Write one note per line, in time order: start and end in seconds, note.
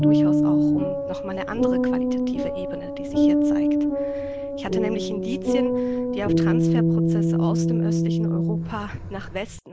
0.00 0.77 D4
0.77 1.54 C#4
1.58 2.34 B3
2.34 3.12 C#4
3.13 3.89 D4
3.89 4.66 C#4
4.69 5.45 F#3
5.45 6.23 B3
6.25 8.59 E3